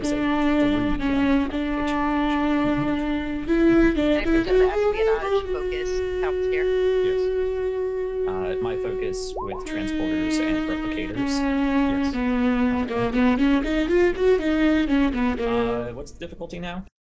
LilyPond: \new Staff \with { instrumentName = "viola" } { \time 4/4 \tempo 4 = 121 d'2 cis'4 d'4~ | d'2. e'4 | d'8 e'8 fis'8 gis'8 a'8 g'8 fis'4~ | fis'1~ |
fis'2.~ fis'8 dis'8~ | dis'2~ dis'8 cis'4.~ | cis'8 b4. ais8 b8 cis'8 dis'8 | f'8 fis'8 dis'4 cis'8 b8 ais4 | }